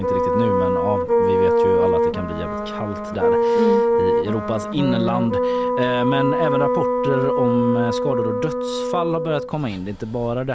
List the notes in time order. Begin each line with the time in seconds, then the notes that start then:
0.00 B3
1.07 A#3
2.11 G#3
3.19 A#3
4.24 G#3
4.76 F#3
5.27 B3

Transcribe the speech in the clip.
inte riktigt nu men ja, vi vet ju alla att det kan bli jävligt kallt där mm. i Europas inland. Eh, men även rapporter om skador och dödsfall har börjat komma in. Det är inte bara det